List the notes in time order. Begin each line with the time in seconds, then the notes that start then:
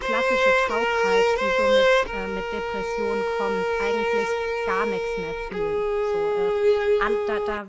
0.01 C5
0.68 A#4
1.36 C5
2.06 A#4
5.52 G#4